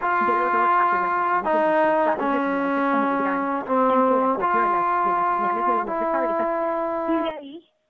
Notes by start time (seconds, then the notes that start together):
0.01 F4
1.44 D#4
2.19 C#4
3.66 C4
4.40 F4
5.86 E4